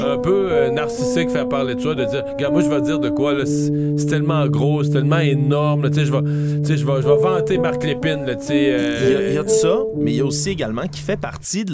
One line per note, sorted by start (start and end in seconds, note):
0.00 0.48 B3
0.49 0.96 A#3
0.96 1.93 B3
1.96 2.45 C#4
2.45 3.39 D4
3.39 7.02 D3
7.02 7.51 A3
7.54 8.00 B3
8.00 8.46 C#4
8.46 8.94 D4
9.00 9.45 G3
9.45 9.93 A3
9.93 10.41 D3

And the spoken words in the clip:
Un peu euh, narcissique faire parler de soi de dire regarde moi je vais dire de quoi là c'est tellement gros, c'est tellement énorme là, tu sais je vais tu sais je vais je vais vanter Marc Lépine là tu sais euh, Il y, a, il y a de ça, mais il y a aussi également qui fait partie de,